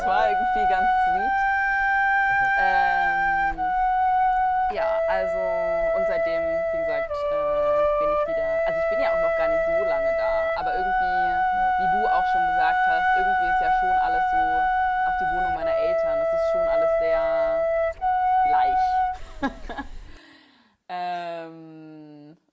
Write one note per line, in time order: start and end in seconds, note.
0.00 1.18 F#5
1.18 3.53 G5
3.55 4.73 F#5
4.74 7.08 E5
7.08 8.25 D5
8.25 10.58 E5
10.58 15.57 F#5
15.58 17.93 E5
17.99 19.17 F#5